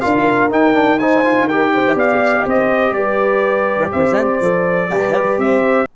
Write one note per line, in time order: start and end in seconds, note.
0.00 0.50 D4
0.00 0.49 F4
0.00 0.99 A#4
0.00 0.49 F5
0.50 0.73 D#4
0.50 1.95 D#4
0.50 0.99 G5
0.73 0.98 D4
0.99 1.24 D#4
0.99 1.46 C5
0.99 1.48 G#5
1.24 1.48 F4
1.46 4.42 G4
1.46 1.71 A#4
1.46 1.97 G5
1.73 1.95 C5
1.95 2.43 B3
1.95 2.44 D5
1.95 2.47 F5
2.44 2.91 C4
2.44 2.93 C5
2.44 2.93 D#5
2.91 3.88 G3
2.91 3.90 B4
2.91 3.91 D5
3.90 4.40 C4
3.90 4.88 C5
3.90 4.16 E5
4.18 5.39 D5
4.40 4.89 F3
4.40 4.90 A4
4.89 5.37 G3
4.89 5.86 G4
4.89 5.41 B4
5.38 5.86 C4
5.38 5.86 C5
5.38 5.86 E5